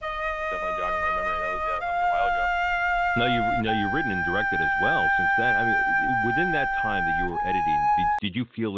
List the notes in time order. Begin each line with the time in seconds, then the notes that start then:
0.01 D#5
1.80 F5
3.65 G5
7.30 G#5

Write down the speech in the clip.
that's definitely jogging my memory. That was yeah, that was a while ago. No, you no, you've written and directed as well. Since then, I mean, within that time that you were editing, did did you feel